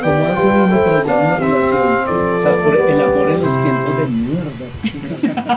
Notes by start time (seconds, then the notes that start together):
0.00 B3 G4 D5 G5
0.34 G3 F4 B4
0.70 A3 E4 C5
1.06 B3 D4 D5 F5
1.36 C4 G4 E5
1.42 C4
1.72 F5
2.06 F3 A4 D5
2.41 B3
2.58 A3
2.73 G3 B3 G4
3.41 C3 E4 C5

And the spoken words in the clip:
¿Cómo hace uno para hallar una relación? O sea, por el amor en los tiempos de mierda.